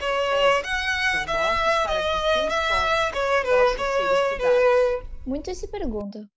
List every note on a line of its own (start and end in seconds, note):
0.00 0.62 C#5
0.63 1.26 F#5
1.27 1.87 E5
1.87 2.49 D#5
2.49 3.12 E5
3.13 3.44 C#5
3.44 3.75 B4
3.77 4.38 C#5
4.38 5.01 B4